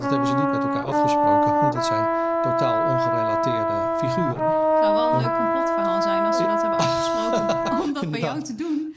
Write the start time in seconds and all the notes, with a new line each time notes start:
0.00 C#4
0.91 D4
1.74 E4
4.36 D#4
5.23 E4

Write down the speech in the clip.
Dat hebben ze niet met elkaar afgesproken, want dat zijn totaal ongerelateerde figuren. Het zou wel een leuk complotverhaal zijn als ze dat hebben afgesproken om dat bij jou te doen.